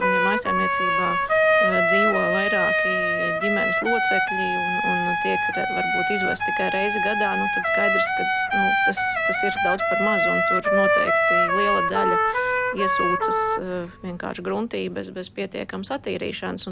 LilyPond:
\new Staff \with { instrumentName = "trumpet" } { \time 4/4 \tempo 4 = 141 b'4 cis''2 dis''4 | e''4 dis''2. | e''4 fis''4 gis''2~ | gis''4 fis''2 gis''4~ |
gis''2 e''4 fis''4 | g''4 fis''8 e''8 fis''8 g''8 e''4~ | e''4 d''4 e''4 cis''4 | a'4 b'4 cis''4 a'4 | }